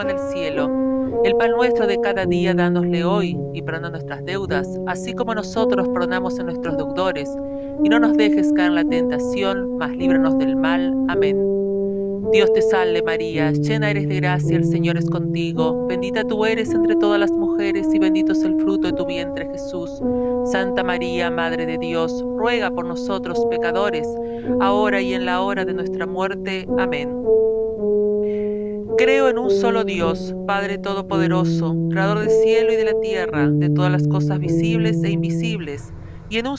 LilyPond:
\new Staff \with { instrumentName = "tuba" } { \time 4/4 \tempo 4 = 54 cis'8 c'8 ais4 f4 cis4 | fis4 b4 cis'4 d'4 | b4 c'4 g4 a4 | d4 e4 b4 e'4 |
dis'4 cis'4 b2~ | b4 ais4 b4 fis4 | b8 a8 gis4 a8 g8 fis4 | e4 a4 d4 e4 | }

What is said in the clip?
en el cielo. El pan nuestro de cada día dánosle hoy, y perdona nuestras deudas, así como nosotros perdonamos a nuestros deudores, y no nos dejes caer en la tentación, mas líbranos del mal. Amén. Dios te salve María, llena eres de gracia, el Señor es contigo, bendita tú eres entre todas las mujeres, y bendito es el fruto de tu vientre Jesús. Santa María, Madre de Dios, ruega por nosotros pecadores, ahora y en la hora de nuestra muerte. Amén. Creo en un solo Dios, Padre Todopoderoso, Creador del cielo y de la tierra, de todas las cosas visibles e invisibles, y en un